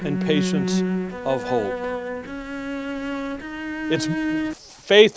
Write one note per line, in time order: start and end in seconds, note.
0.00 1.10 F#3
1.10 2.23 B3
2.26 3.39 C#4
3.40 4.53 D#4